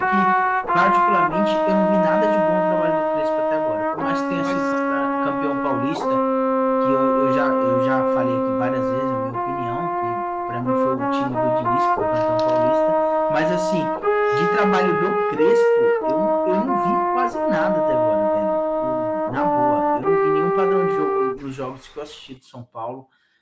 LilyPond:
\new Staff \with { instrumentName = "trombone" } { \time 4/4 \tempo 4 = 90 fis'4 f'4 dis'2~ | dis'2 cis'2~ | cis'4 c'2.~ | c'2 f'2 |
c'8 cis'8 dis'8 f'8 dis'2~ | dis'4 gis'2 ais'4 | dis'4 f'4 dis'2~ | dis'4 d'4 g'2 | }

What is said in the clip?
porque, particularmente, eu não vi nada de bom no trabalho do Crespo até agora. Por mais que tenha Mas... sido campeão paulista, que eu, eu, já, eu já falei aqui várias vezes, a minha opinião, que para mim foi o time do Diniz, que foi campeão paulista. Mas, assim, de trabalho do Crespo, eu, eu não vi quase nada até agora, velho. Eu, na boa, eu não vi nenhum padrão de jogo nos jogos que eu assisti de São Paulo.